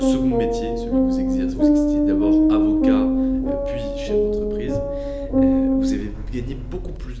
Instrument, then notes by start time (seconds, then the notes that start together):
tuba
0.00 C4
0.30 A#3
0.90 C4
1.58 D4
2.20 D#4
2.80 C4
3.45 C#4
4.07 G#3
4.67 C#4
5.32 C4